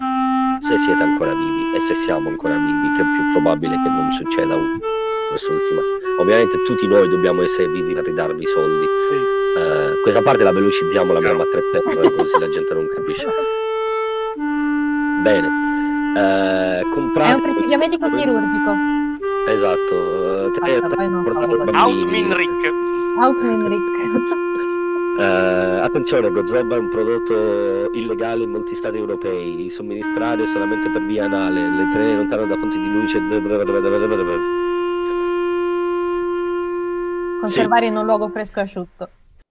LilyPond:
\new Staff \with { instrumentName = "clarinet" } { \time 4/4 \tempo 4 = 50 c'8 d'8 e'4 d'4 c'8 e'8 | a'8 g'8 fis'2 g'4~ | g'2. a'4 | d'2 e'4 d'4 |
g'4 f'2.~ | f'1~ | f'4 dis'4 d'4 dis'4 | f'1 | }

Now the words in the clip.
Se siete ancora vivi e se siamo ancora vivi, che è più probabile che non succeda quest'ultima. Ovviamente tutti noi dobbiamo essere vivi per ridarvi i soldi. Sì. Eh, questa parte la velocizziamo, la abbiamo a tre per, così la gente non capisce. Bene. Eh, comprate È un presidio queste- medico-chirurgico. Esatto. eh, te- Basta, poi non so portate cosa bambini. Outmin Rick. Outmin Rick. Eh, attenzione, Gozoba è un prodotto illegale in molti stati europei. Somministrare solamente per via anale, le tenere lontano da fonti di luce. Conservare in un luogo fresco e asciutto.